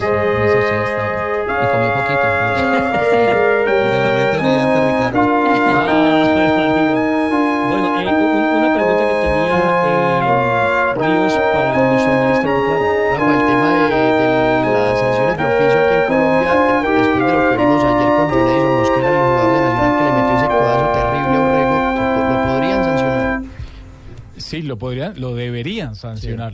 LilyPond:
<<
  \new Staff \with { instrumentName = "trumpet" } { \time 4/4 \tempo 4 = 82 dis''2 f''2~ | f''4 g''4 gis''4 f''4 | g''4. gis''4. g''4 | gis''2 f''4 g''4 |
gis''4 ais''4 gis''4 g''4 | gis''4 g''4 gis''4 g''8 f''8 | ais''2 a''2 | g''1 | }
  \new Staff \with { instrumentName = "horn" } { \time 4/4 c''2 cis''2 | d''4 cis''4 c''4 ais'4~ | ais'1 | c''2 cis''4 ais'4 |
c''4 gis'4 ais'2 | c''4 cis''4 c''4 ais'8 c''8 | d''4 c''2 d''4~ | d''4 c''2. | }
  \new Staff \with { instrumentName = "trombone" } { \time 4/4 gis'1 | ais'2 dis'4 f'4 | dis'2 f'4 dis'4~ | dis'4 f'2 dis'4~ |
dis'4 cis'8 dis'8 f'4 dis'4~ | dis'4 ais'4 dis'8 f'8 g'4 | f'4 g'4 f'2~ | f'2 e'2 | }
  \new Staff \with { instrumentName = "tuba" } { \time 4/4 gis2 cis'4. c'8 | ais8 gis8 g4 c'4 d'4 | dis'2 d'4 dis'4 | gis4 f4 ais4 dis'8 cis'8 |
c'4 cis'4 d'4 dis'4 | gis4 ais4 c'8 d'8 dis'4 | d'4 e'4 f'8 e'8 d'8 c'8 | ais4 c'2. | }
>>